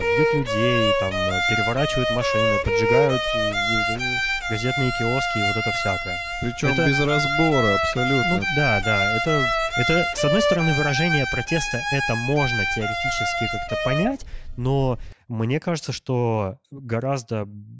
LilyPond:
\new Staff \with { instrumentName = "violin" } { \time 4/4 \tempo 4 = 136 ais'4 cis''4. dis''8 f''4 | dis''4 cis''4 ais'4 dis''4 | f''4 g''4 f''2~ | f''2. g''4 |
f''4 e''4 f''4 g''4 | f''4 e''4 f''4 d''4 | g''2 gis''2 | g''4 f''2 dis''4 | }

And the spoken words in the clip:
э, бьют людей, там э, переворачивают машины, поджигают газетные киоски и вот это всякое. Причем это, без разбора, абсолютно. Ну да, да, это, это с одной стороны выражение протеста, это можно теоретически как-то понять, но мне кажется, что гораздо